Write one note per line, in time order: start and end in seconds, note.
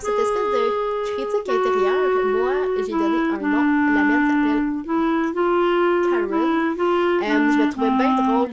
0.02 1.45 G#4
1.45 2.89 F#4
2.89 3.37 E4
3.40 4.85 D4
4.85 5.33 E4
5.33 6.28 F4
6.28 6.76 E4
6.76 7.24 F4
7.25 7.73 D4
7.74 8.47 C4